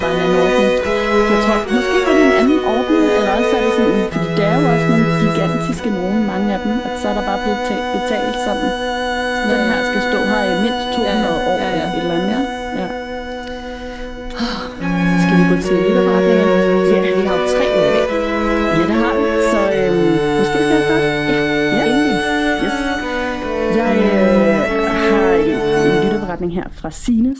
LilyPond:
<<
  \new Staff \with { instrumentName = "violin" } { \time 4/4 \tempo 4 = 73 dis''4 e''4 fis''8 e''8 dis''4~ | dis''4 e''2 fis''4~ | fis''1~ | fis''1~ |
fis''2 gis''4 cis''4~ | cis''4 d''4 e''4 cis''4 | fis''1~ | fis''4 e''2 fis''4 | }
  \new Staff \with { instrumentName = "violin" } { \time 4/4 b'2 cis''4 b'4~ | b'1~ | b'1~ | b'1~ |
b'2. ais'4~ | ais'4 b'2 a'4~ | a'1 | b'2 a'2 | }
  \new Staff \with { instrumentName = "viola" } { \time 4/4 fis'4 gis'4 fis'4. gis'8 | a'4 gis'2 dis'4~ | dis'1~ | dis'1~ |
dis'2 cis'4 fis'4~ | fis'2 e'2 | d'1~ | d'2 cis'4 a4 | }
  \new Staff \with { instrumentName = "cello" } { \time 4/4 b4 gis4 ais4 b4~ | b4 e2 b4~ | b1~ | b1~ |
b2 f4 fis4~ | fis4 b8 a8 gis4 a4 | d2. d'8 cis'8 | b8 a8 g4 a4 d4 | }
>>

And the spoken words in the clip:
bare en anden ordning? Jeg tror, måske var det en anden ordning, ja. Eller også er det sådan, fordi der er jo også nogle gigantiske nogen, mange af dem, at så er der bare blevet ta- betalt sådan, den Ja, ja. her skal stå her i mindst 200 Ja, ja. år, Ja, ja. eller et eller andet. Ja. ja. Skal vi gå til lytterberetninger? Ja, Vi har jo tre med i dag. ja det har vi. Så øhm, måske skal jeg starte? Ja. Endelig. Yes. Jeg øh, har et, en lytterberetning her fra Sine,